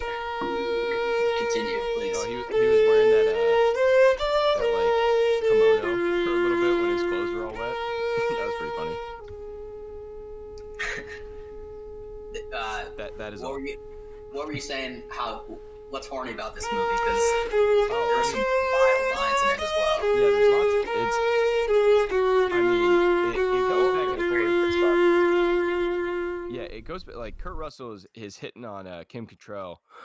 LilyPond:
\new Staff \with { instrumentName = "violin" } { \time 4/4 \tempo 4 = 72 ais'2. a'4 | ais'8 c''8 d''8 ais'4 a'8 f'4~ | f'4 ais'2 gis'4~ | gis'1~ |
gis'1 | ais'4 gis'8 ais'8 c''4 cis''8 dis''8 | gis'4 ais'4 gis'8 fis'8 f'4 | fis'4 f'2. | }